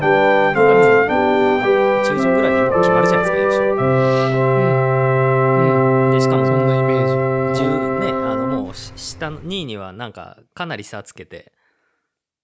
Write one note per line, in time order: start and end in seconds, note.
0.00 0.56 G3
0.00 0.53 D4
0.00 0.52 B4
0.00 0.54 G5
0.52 1.09 A3
0.52 1.06 C4
0.52 1.07 A4
0.52 1.08 F5
1.06 1.62 B3
1.06 1.60 D4
1.06 2.17 G5
1.12 1.62 G4
1.62 2.15 G3
1.62 2.71 G4
1.62 2.16 B4
2.15 2.69 C4
2.15 3.24 C5
2.15 2.70 E5
2.70 3.25 F3
2.70 3.23 A4
2.70 3.76 D5
3.23 3.79 G3
3.23 4.31 G4
3.23 3.78 B4
3.76 7.57 C3
3.76 4.29 C5
3.76 8.63 E5
4.29 8.64 C4
4.29 8.61 G4
7.57 8.65 C4